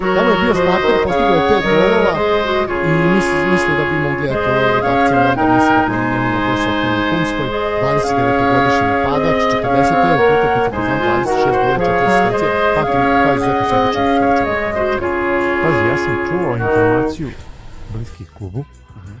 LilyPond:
<<
  \new Staff \with { instrumentName = "flute" } { \time 4/4 \tempo 4 = 112 cis''4 dis''4 f''8 fis''8 dis''4~ | dis''4 cis''2. | dis''4 f''4 g''4 gis''4~ | gis''2 dis''4 f''4~ |
f''4 dis''4 f''4 fis''4 | gis''4 fis''4 f''4 dis''4 | f''4 fis''4 f''4 dis''4 | cis''2. ais'4 | }
  \new Staff \with { instrumentName = "oboe" } { \time 4/4 ais'4 c''4 cis''2 | c''4 gis'2. | c''4 cis''8 c''8 ais'4 c''4~ | c''2. cis''4~ |
cis''4 dis''4 cis''2 | c''4 ais'8 c''8 cis''4 c''4 | cis''4 dis''4. cis''4 c''8 | gis'2. fis'4 | }
  \new Staff \with { instrumentName = "clarinet" } { \time 4/4 fis'2 gis'4 ais'4 | gis'8 fis'8 f'2. | gis'2 dis'2~ | dis'2 gis'2~ |
gis'2. ais'4 | dis'8 f'8 fis'4 gis'2~ | gis'2.~ gis'8 fis'8 | f'2. dis'4 | }
  \new Staff \with { instrumentName = "bassoon" } { \time 4/4 fis4 f8 dis8 cis4 fis4 | gis4 cis2. | gis4 cis'4 dis'4 gis4~ | gis2. cis'4~ |
cis'4 c'4 cis'8 c'8 ais4 | gis4 dis4 f8 fis8 gis4 | cis'4. c'8 cis'4 gis4 | cis2. dis4 | }
>>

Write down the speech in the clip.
Tamo je bio starter, postigao je pet golova, i misli, misle da bi mogli, eto, redakcija Monda misli da bi oni u njemu mogli da se okrenu u Humskoj, 29-godišnji napadač, 49 utakmica prezident, 26 gola i 4 asistencije, pamtim ga kao izuzetno sebičnog, sebičnog napadača. Pazi, ja sam čuo informaciju bliskih klubu